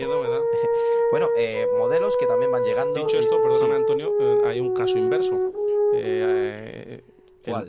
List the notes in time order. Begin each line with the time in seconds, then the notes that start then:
0.00 B4
0.24 A#4
1.52 B4
3.01 A4
4.02 G#4
4.52 F#4
5.53 G#4
6.03 F#4